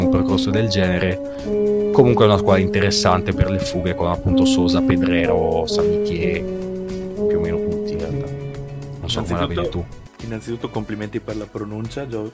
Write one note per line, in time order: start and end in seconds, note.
0.00 0.48 C4
0.49 1.44 C#4
1.44 3.33 G#3
3.33 4.28 C#4
4.28 5.23 C4
5.24 5.68 A#3
5.68 6.16 G#3
6.20 7.16 F#3
7.16 8.10 G#3
8.10 9.05 C#3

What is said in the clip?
un percorso del genere comunque è una squadra interessante per le fughe con appunto Sosa, Pedrero, Samitier più o meno tutti in realtà. Non so come la vedi tu. Innanzitutto complimenti per la pronuncia, Gio.